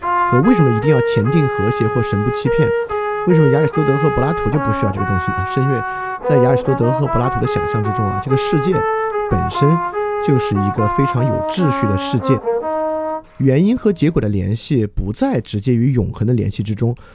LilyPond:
\new Staff \with { instrumentName = "trombone" } { \time 4/4 \tempo 4 = 145 f'4 gis'4 ais'4 gis'4~ | gis'2 ais'4 gis'4 | ais'4 gis'2 cis'4 | fis'2. b4 |
cis'8 dis'8 e'8 fis'8 gis'4 fis'4 | gis'4 a'4 gis'8 fis'8 f'4 | gis'4. fis'8 f'4 dis'4 | cis'4. c'8 ais8 dis'4. | }